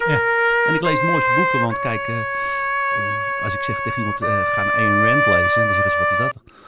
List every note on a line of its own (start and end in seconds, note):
0.00 0.83 A#4
0.84 1.69 C5
1.69 4.21 C#5
4.21 6.31 D5